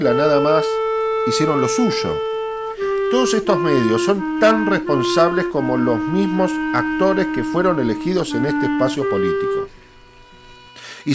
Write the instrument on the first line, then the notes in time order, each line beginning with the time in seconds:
clarinet
0.00 A4
2.76 G4
3.44 F4
4.14 D#4
4.83 F4
5.53 D#4
8.27 D4
8.98 G4